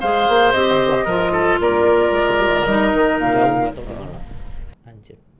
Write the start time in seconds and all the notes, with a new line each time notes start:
0.00 G#3 G#4 C5 F5
0.27 A#3
0.51 C4 G4 D#5
1.05 F3 F4 A#4
1.32 A4
1.59 A#3 A#4 D5
2.10 G#3
2.65 G3 D#4 D#5
2.93 D#3
3.17 A#2 F5